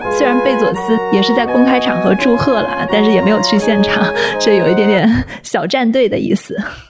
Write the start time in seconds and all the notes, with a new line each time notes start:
0.00 G#3 F4 B4 G#5
0.71 F#3 F#4 A#4 A#5
1.43 B3 D#5 G#5
2.16 C#4 F4 C#5
2.88 F#3 F#4 A#5
3.21 F4
3.55 G#3 D#4 G#5
4.13 A#4
4.30 D#4 C5
4.66 F#5